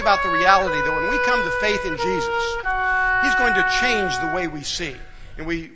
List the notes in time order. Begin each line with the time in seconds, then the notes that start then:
0.00 C#5
0.65 B4
1.98 A#4
2.63 F#4